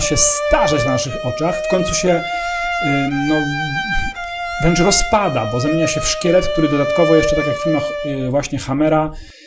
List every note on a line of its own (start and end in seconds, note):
0.00 1.03 D5
1.08 2.07 D#5
2.07 3.10 F5
3.10 4.13 G5
4.15 5.18 F5
5.21 6.24 D#5
6.24 8.30 D5